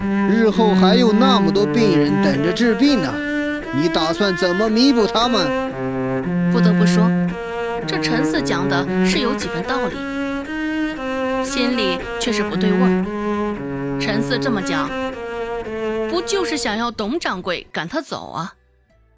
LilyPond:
\new Staff \with { instrumentName = "cello" } { \time 4/4 \tempo 4 = 115 g4 fis4 g4 d4 | g8 a8 ais8 c'8 d'4 e'4 | f'4 ais4 c'4 c4 | f2 ais4 dis4 |
cis4 fis8 gis8 ais8 b8 cis'4 | dis'4 c'4 cis'8 c'8 ais8 gis8 | fis4 gis4 cis2 | cis'8 c'8 ais4 a4 ais4 | }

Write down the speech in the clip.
日后还有那么多病人等着治病呢。你打算怎么弥补他们？不得不说，这陈四讲的是有几分道理，心里却是不对味儿。陈四这么讲，不就是想要董掌柜赶他走啊？